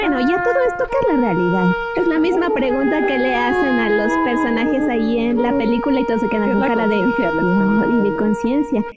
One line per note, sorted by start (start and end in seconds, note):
0.00 0.88 F4
0.88 2.67 A#4
2.67 5.35 G#4
5.35 8.92 A#4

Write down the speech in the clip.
Bueno, ya todo esto que es la realidad. Es la misma pregunta que le hacen a los personajes ahí en la película y todos se quedan con cara de y de conciencia.